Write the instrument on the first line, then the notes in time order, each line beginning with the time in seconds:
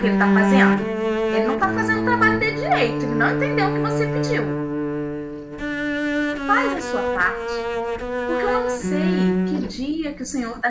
cello
0.00 G3
0.77 A3
1.61 A2
2.40 D3
5.59 D4
6.37 C#4
6.79 B3
7.21 A#3
7.99 B3
8.82 F#3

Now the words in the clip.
que ele tá fazendo? Ele não tá fazendo o trabalho dele direito, ele não entendeu o que você pediu. Faz a sua parte, porque eu não sei que dia que o Senhor da